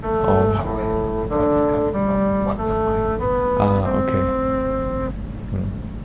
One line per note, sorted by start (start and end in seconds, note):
0.02 0.63 A3
0.63 1.27 A2
1.29 1.92 D3
1.92 2.56 G3
2.57 3.18 A3
3.18 3.82 B3
3.83 5.11 C4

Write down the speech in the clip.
Oh. the part where the Buddha discussed about what the mind is ah, okay. Mm.